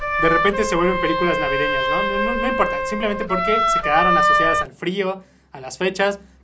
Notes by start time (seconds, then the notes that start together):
0.00 D5
0.52 C5
3.28 E5
3.83 D5